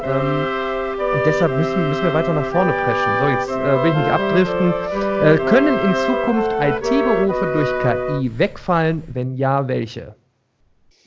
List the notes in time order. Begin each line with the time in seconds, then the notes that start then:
0.00 C4 G4 C5 E5
0.97 B3 D5
1.46 C4 C5 E5
2.51 B3 D5 G5
3.47 C4 C5 E5
3.71 B3
3.93 A3 F4 F5
4.16 G3 G4 E5
4.42 F3 A4 D5
4.90 G3 G4 B4
5.37 C3 C5 E5
5.86 C4
6.09 B3
6.30 A3 A4 F#5
6.60 B4
6.80 A#3 G4 C#5 E5
7.26 B3 F#4 B4 D#5